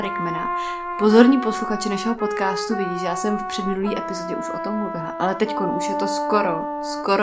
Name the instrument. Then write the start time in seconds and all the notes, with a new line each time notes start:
trombone
0.00 F4
1.09 F#4
2.18 G#4
2.70 F#4
3.85 E4
5.44 D4